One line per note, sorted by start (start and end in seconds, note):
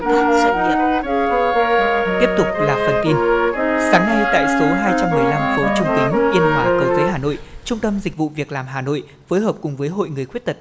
0.00 0.53 A#3
0.00 0.52 D4
0.00 0.76 A#4
0.00 0.27 F#5
0.27 0.51 F5
0.51 1.03 D#4
0.51 1.05 D#4
0.51 1.02 F#5
0.78 1.02 B4
1.02 1.28 C#4
1.02 1.54 G#4
1.02 2.53 C#5
1.02 2.06 F5
1.28 1.53 B3
1.53 1.78 A#3
1.53 2.55 A#4
1.78 2.03 G#3
2.04 2.55 F#3
2.04 3.06 D#5
2.53 3.03 G#3
2.53 3.04 G#4
2.53 3.04 C5
3.03 3.54 A#3
3.03 3.54 F4
3.03 3.52 A#4
3.03 3.55 C#5
3.52 4.05 C4
3.52 4.05 D#4
3.52 5.04 G#4
3.52 4.06 D#5
4.06 4.82 C#4
4.06 4.84 C#4
4.06 5.59 F5
4.82 5.09 C4
4.82 5.07 D#4
5.08 5.33 A#3
5.08 5.34 C#4
5.08 5.83 C#5
5.33 5.59 G#3
5.33 5.59 C4
5.59 5.85 G3
5.59 5.83 A#3
5.59 6.10 D#5
5.83 6.10 A3
5.83 6.08 C4
5.83 6.09 C5
6.08 6.61 A#3
6.08 6.34 C#4
6.08 6.88 A#4
6.08 6.60 C#5
6.36 6.61 D#4
6.61 7.13 F3
6.61 7.12 F4
6.61 7.13 C5
6.88 7.13 A4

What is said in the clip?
các doanh nghiệp. Tiếp tục là phần tin. Sáng nay tại số 215 phố Trung Kính, Yên Hòa, Cầu Giấy, Hà Nội, Trung tâm Dịch vụ Việc làm Hà Nội phối hợp cùng với Hội Người Khuyết tật